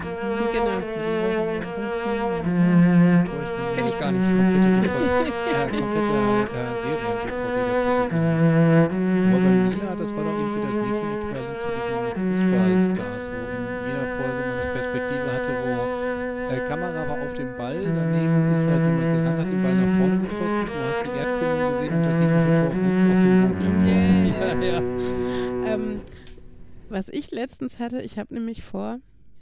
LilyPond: \new Staff \with { instrumentName = "cello" } { \time 4/4 \tempo 4 = 74 ais4 a4 ais4 f4 | ais4 fis4 b8 ais8 gis4 | ais4 b4 e4 fis4 | gis2 ais4 fis4 |
b1~ | b2 e2 | fis4 gis8 ais8 b4 e4 | fis4 fis,4 b,2 | }